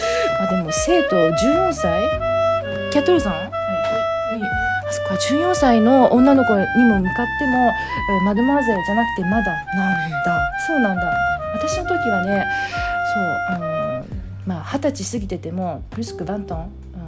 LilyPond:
\new Staff \with { instrumentName = "clarinet" } { \time 4/4 \tempo 4 = 137 e''4. dis''8 cis''8 dis''8 e''4 | dis''4 e''4 cis''2 | e''2 fis''4 d''4~ | d''2 e''8 f''8 g''4 |
a''2 b''4 ais''8 a''8 | ais''4 gis''4 g''4 f''4 | g''4 f''4 dis''4 f''4 | g''4 f''2 dis''4 | }